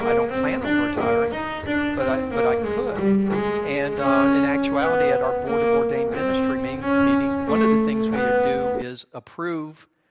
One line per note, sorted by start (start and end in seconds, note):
0.00 0.29 A#3
0.29 0.63 C4
0.63 0.97 D4
1.00 1.32 A#3
1.32 1.65 D#4
1.66 1.98 D4
1.98 2.31 C4
2.31 2.63 A#3
2.63 2.96 G#3
2.98 3.32 G3
3.33 3.98 G#3
3.98 4.80 C#4
4.80 5.47 B3
5.47 6.13 A#3
6.15 6.81 C4
6.81 7.47 C#4
7.47 8.14 A3
8.15 8.82 B3